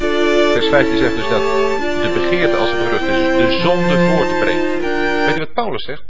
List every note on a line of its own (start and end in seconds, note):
0.00 0.58 D4
0.00 0.60 F4
0.00 1.18 A4
0.00 0.59 D5
0.58 1.18 C#4
0.58 1.20 E4
0.58 2.40 A5
1.18 1.78 A3
1.18 1.79 G4
1.18 1.78 C#5
1.78 2.08 D4
1.78 2.99 F4
1.78 3.01 D5
2.09 2.39 C4
2.41 3.00 A#3
2.41 3.59 G5
2.99 3.57 C4
2.99 3.59 E4
2.99 4.79 C5
3.57 4.17 F3
3.57 5.38 F4
3.57 4.79 A5
4.19 4.79 D#4
4.79 5.38 D4
4.79 5.38 A#4
4.79 5.38 G5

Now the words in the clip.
Vers 15 zegt dus dat de begeerte als het berucht dus de zonde voortbrengt. Weet u wat Paulus zegt?